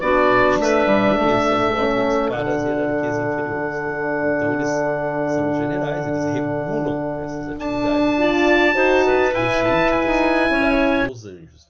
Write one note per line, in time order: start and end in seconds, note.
0.00 0.59 B3
0.00 1.75 D4
0.00 0.61 F#4
0.00 0.58 D5
0.59 0.85 A3
0.59 1.19 B4
0.59 2.31 E5
0.85 1.15 G3
1.18 2.33 A3
1.18 8.18 A4
1.75 2.33 C#4
2.31 7.57 D3
2.31 8.16 D4
2.31 7.55 F#5
7.58 8.75 D4
7.58 9.34 A5
8.18 8.73 F4
8.18 8.75 D5
8.73 9.33 D#4
8.73 9.31 F#4
8.73 9.04 C5
9.06 10.51 B4
9.33 10.05 E4
9.33 11.09 E4
9.33 9.63 G#5
9.64 9.91 A5
9.91 11.08 G#5
10.05 10.49 D#4
10.49 11.08 C#4
10.49 11.09 C#5